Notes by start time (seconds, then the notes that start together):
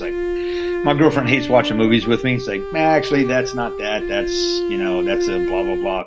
0.00 F4
1.00 D4
2.00 G4
3.98 F4